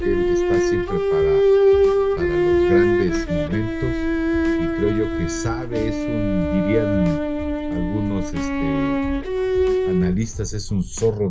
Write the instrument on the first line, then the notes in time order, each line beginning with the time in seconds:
viola
0.00 F4
0.87 G4
2.19 F4
3.08 E4
3.26 D4
3.51 E4
5.70 D4
8.33 C#4
9.24 F#4